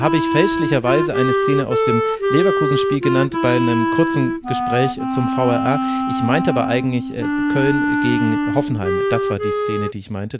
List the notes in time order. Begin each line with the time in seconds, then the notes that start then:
0.00 E4
0.83 F4
1.10 G4
1.67 A4
2.19 G4
2.99 F4
3.30 E4
4.40 B3
4.95 C4
7.18 D4
8.81 G4
9.36 G#4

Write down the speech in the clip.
habe ich fälschlicherweise eine Szene aus dem Leverkusen-Spiel genannt bei einem kurzen Gespräch zum VRA. Ich meinte aber eigentlich äh, Köln gegen Hoffenheim. Das war die Szene, die ich meinte.